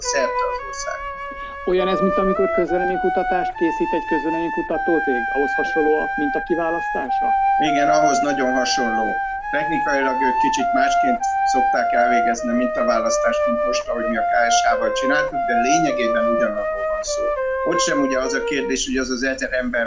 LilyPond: \new Staff \with { instrumentName = "flute" } { \time 4/4 \tempo 4 = 102 b'4 cis''2 d''4 | e''8 fis''16 g''16 fis''4 a''2 | g''2. gis''4 | g''4 f''4 g''2 |
gis''4 a''4 f''4 g''4 | f''4 dis''4 d''4. dis''8 | f''4 c''4 f''4 d''4 | dis''4 d''8 c''4. ais'4 | }